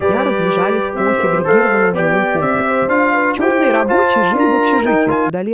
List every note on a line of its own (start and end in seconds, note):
0.00 0.93 G3
0.00 1.44 G4
0.00 0.97 B4
0.00 0.95 D5
0.93 1.18 C4
0.93 1.94 C5
0.93 1.44 E5
1.19 1.43 B3
1.44 1.92 A3
1.44 1.92 A4
1.44 1.95 F5
1.92 2.40 B3
1.92 2.89 G4
1.92 2.66 D5
1.92 2.40 G5
2.40 2.88 C4
2.40 2.88 E5
2.67 3.12 C5
2.88 3.36 D4
2.88 3.38 F4
2.88 3.37 F5
3.12 3.37 B4
3.36 3.85 E4
3.36 3.86 G4
3.36 4.34 C5
3.36 3.88 G5
3.87 4.84 F4
3.87 4.32 F4
3.87 4.37 A5
4.32 4.80 D4
4.32 5.30 A#4
4.38 4.85 A#5
4.84 5.30 D#4
4.84 5.08 D#4
4.84 5.09 G5
5.08 5.30 F4
5.08 5.30 G#5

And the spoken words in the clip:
дня разъезжались по сегрегированным жилым комплексам. Черные рабочие жили в общежитиях, вдали